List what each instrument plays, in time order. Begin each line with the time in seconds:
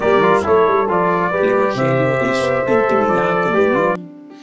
0.00 tuba G3, trombone G4, horn A#4, trumpet D5
0.21 trombone F4
0.43 tuba A3, trombone E4, horn A4, trumpet C#5
0.67 tuba G3
0.88 tuba F3, trombone F4, trumpet D5
1.30 tuba G3, trombone G4, horn B4
1.74 tuba C3, horn C5, trumpet E5
2.20 tuba C4
2.40 tuba B3
2.66 tuba A3, trombone A4
2.87 tuba G3
3.08 tuba F3, trumpet D5
3.52 tuba G3, trombone G4, horn B4
3.74 trombone F4